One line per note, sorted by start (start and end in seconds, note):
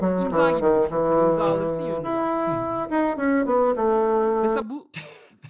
0.00 0.29 F#3
0.31 0.59 E3
0.59 0.88 D#3
0.89 2.02 E3
2.02 2.88 E4
2.90 3.17 D#4
3.17 3.45 C#4
3.45 3.74 B3
3.75 4.61 A3